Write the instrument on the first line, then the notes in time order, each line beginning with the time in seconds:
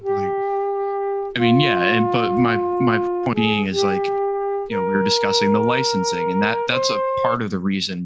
saxophone
0.00 G4
1.33 F4
3.32 G#4
3.70 G4
4.69 A#4
6.70 C5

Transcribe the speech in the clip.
Like, I mean, yeah, and but my my point being is like, you know, we were discussing the licensing, and that that's a part of the reason